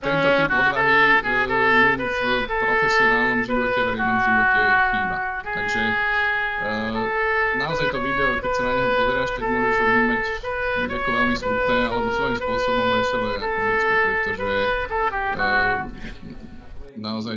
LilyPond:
\new Staff \with { instrumentName = "oboe" } { \time 4/4 \tempo 4 = 121 cis'4 fis'8 a'4 gis'8 a'4 | b'4 a'2 b'4 | fis'2. gis'4~ | gis'2 a'4. b'8 |
cis''4 b'2 a'4~ | a'4 b'4 cis''4 b'4 | ais'4 b'2 a'4~ | a'4 b'4 a'8 g'8 fis'4 | }